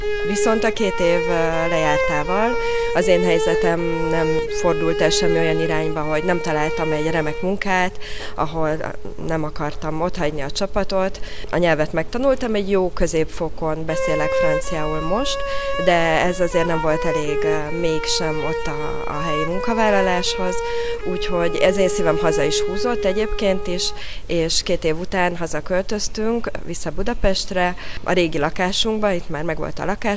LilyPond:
\new Staff \with { instrumentName = "violin" } { \time 4/4 \tempo 4 = 80 gis'4 ais'4 c''4 ais'4 | a'4 ais'4 gis'2 | ais'2 gis'2~ | gis'1~ |
gis'2~ gis'8 c''4 cis''8~ | cis''2 b'16 ais'16 b'8 gis'8 ais'8~ | ais'4. cis''8 b'4 ais'4 | gis'1 | }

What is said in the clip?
Viszont a két év lejártával. Az én helyzetem nem fordult el semmi olyan irányba, hogy nem találtam egy remek munkát, ahol nem akartam otthagyni a csapatot. A nyelvet megtanultam, egy jó középfokon beszélek franciául most, de ez azért nem volt elég mégsem ott a, a helyi munkavállaláshoz, úgyhogy ez én szívem haza is húzott egyébként is, és két év után hazaköltöztünk vissza Budapestre, a régi lakásunkba, itt már megvolt a lakás,